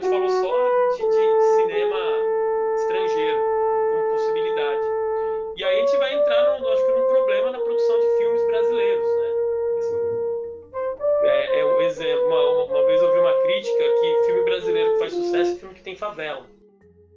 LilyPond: \new Staff \with { instrumentName = "horn" } { \time 4/4 \tempo 4 = 123 fis'4 b'4 a'4. gis'8 | a'1~ | a'2.~ a'8 cis''8~ | cis''8 d''4 c''2 ais'8~ |
ais'1~ | ais'2 c''8 d''4 c''8~ | c''8 b'4. c''2 | ais'2 a'4 f'4 | }